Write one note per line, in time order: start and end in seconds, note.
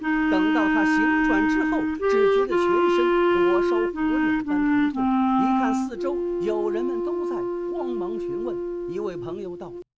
0.00 1.97 D#4
1.99 2.48 G4
2.48 3.92 F4
3.92 4.41 D#4
4.44 4.91 D4
4.91 5.89 C4
5.89 9.82 F4